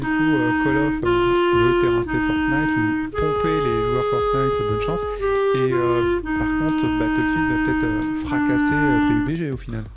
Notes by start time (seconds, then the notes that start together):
0.01 D#4
1.02 F4
2.05 D#4
3.12 G#4
5.19 G4
5.69 F4
6.22 D#4
8.26 D4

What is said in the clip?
du coup, euh, Call of euh, veut terrasser Fortnite ou pomper les joueurs Fortnite Bonne chance. Et euh, par contre, Battlefield va peut-être fracasser PUBG au final.